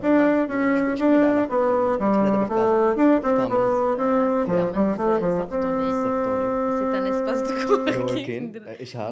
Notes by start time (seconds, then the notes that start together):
0.02 D4
0.48 C#4
0.98 D4
1.49 B3
1.99 G3
2.48 A3
2.95 D4
3.23 C4
3.48 B3
3.97 C4
4.47 F3
4.74 G3
4.97 A3
5.20 F3
5.50 C4